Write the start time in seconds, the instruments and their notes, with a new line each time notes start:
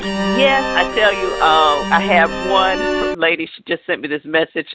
0.00 cello G3, viola G4, violin D5 A#5
0.46 cello C4, violin D#5 A5
0.89 cello A#3, violin D5 A#5
1.80 cello G3
2.25 cello C4, violin D#5 A5
2.70 cello D4, viola F#4, violin D5